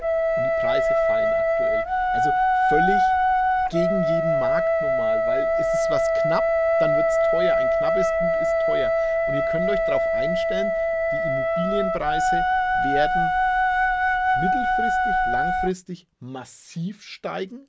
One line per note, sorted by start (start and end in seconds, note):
0.00 1.84 E5
1.84 3.69 F#5
3.71 11.99 E5
11.99 15.68 F#5